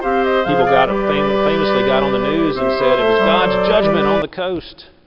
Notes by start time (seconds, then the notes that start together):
0.00 C4 G4 C5 F5
0.24 D#5
0.44 F3 G#4 F5
0.65 D5
0.84 G3 G4 B4 D5
2.53 C4 C5 E5
2.78 B3
2.97 A3 A4
3.18 G3
3.39 F#3 D5
3.79 G3 G4 B4